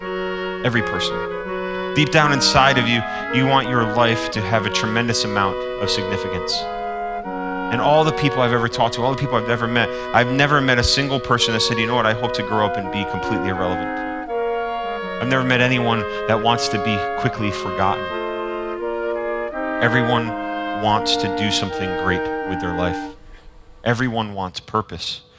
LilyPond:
<<
  \new Staff \with { instrumentName = "flute" } { \time 4/4 \tempo 4 = 83 cis''2. dis''4 | e''4 dis''4 cis''4 dis''4~ | dis''4 f''4 fis''2 | dis''2.~ dis''8. cis''16~ |
cis''8. dis''8 f''8 fis''2 f''16~ | f''8. dis''2 f''4~ f''16 | dis''2 d''4 dis''4 | f''2 g''2 | }
  \new Staff \with { instrumentName = "oboe" } { \time 4/4 ais'4 gis'8 ais'16 b'4~ b'16 ais'4 | gis'4 fis'8 gis'8 ais'4 b'4~ | b'2 ais'4 cis''4 | b'2.~ b'8. cis''16~ |
cis''8. b'4 ais'4 gis'4 cis''16~ | cis''4.~ cis''16 c''4 cis''4~ cis''16 | c''2 ais'8 gis'8 g'4 | c''4 ais'2. | }
  \new Staff \with { instrumentName = "clarinet" } { \time 4/4 fis'4 gis'4 fis'4 dis'8 cis'8 | b8 cis'8 dis'8 e'8 fis'2~ | fis'4 gis'4 cis'4 fis'4~ | fis'1~ |
fis'2~ fis'16 f'8 dis'4 ais'16~ | ais'4.~ ais'16 gis'2~ gis'16 | fis'4 f'2 dis'4~ | dis'4 d'4 dis'4 d'4 | }
  \new Staff \with { instrumentName = "bassoon" } { \time 4/4 fis4 f4 fis4 g4 | gis8 ais8 b4 fis4 b4 | ais4 gis4 fis4 ais4 | b2.~ b8. ais16~ |
ais8. b4 dis'8 cis'8 c'4 ais16~ | ais8 gis16 fis4 gis4 cis4 gis16~ | gis4 a4 ais4 c'8 ais8 | gis4 ais4 dis2 | }
>>